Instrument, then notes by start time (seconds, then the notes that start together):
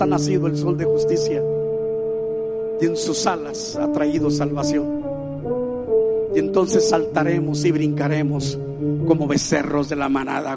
tuba
0.00 D3
0.80 A3
3.74 D4
4.17 D3
4.60 D4
5.00 C#4
5.44 B3
5.87 A3
6.29 G3
6.69 A3
7.11 D3
8.38 C#3
8.78 D3
9.01 E3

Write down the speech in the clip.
ha nacido el sol de justicia. Y en sus alas ha traído salvación. Y entonces saltaremos y brincaremos como becerros de la manada.